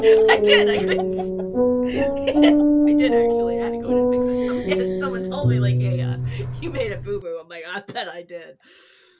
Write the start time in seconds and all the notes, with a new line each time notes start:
0.00 A3
0.36 G#3
0.76 F#3
1.53 B3
1.95 C#4
2.32 D4
3.08 A#3
3.87 B3
4.64 F#3
5.43 B2